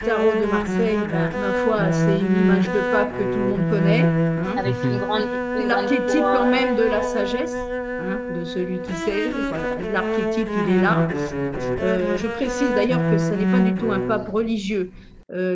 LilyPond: \new Staff \with { instrumentName = "cello" } { \time 4/4 \tempo 4 = 135 a4 gis8 fis8 gis8 e8 b4 | e4 fis4 b4 b,4 | e2 b2~ | b1~ |
b1 | e'8 dis'8 cis'8 b8 a4. gis8 | fis8 e8 d8 cis8 b,8 a8 gis8 ais8 | b4 e4 fis4 b,4 | }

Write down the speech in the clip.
tarot de Marseille, ben, ma foi, c'est une image de pape que tout le monde connaît. Hein. Avec une grande. C'est l'archétype quand même de la sagesse, hein, de celui qui sait. Voilà, l'archétype, il est là. Euh, je précise d'ailleurs que ce n'est pas du tout un pape religieux. Euh,